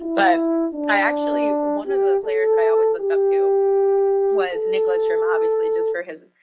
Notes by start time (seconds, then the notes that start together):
0.00 E4
0.72 D4
1.84 G4
2.23 A4
2.98 G4
4.51 A4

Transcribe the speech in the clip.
But I actually one of the players that I always looked up to was Nick Lidstrom, obviously just for his